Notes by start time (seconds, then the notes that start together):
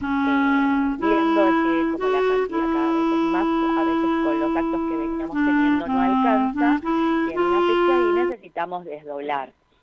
0.01 C#4
0.98 E4
1.97 F#4
2.49 E4
5.31 D4
5.85 C4
6.53 D4
6.82 E4
7.33 F4